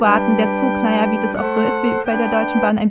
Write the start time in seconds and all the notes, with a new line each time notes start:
0.00 G3 D4 B4 G5
1.34 A3 A4 C5 F#5
2.02 B3 D4 B4 G5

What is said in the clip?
warten, der Zug, naja, wie das oft so ist, wie bei der Deutschen Bahn, ein